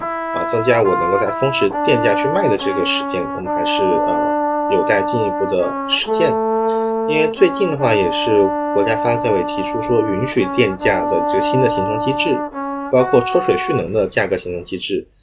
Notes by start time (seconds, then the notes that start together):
0.00 E4
0.84 F4
1.26 E4
1.72 D4
2.59 C#4
3.44 D4
5.58 C#4
6.06 A3
7.35 C#4
7.77 D4
10.36 C#4
10.79 D4
12.51 C#4
12.98 F#4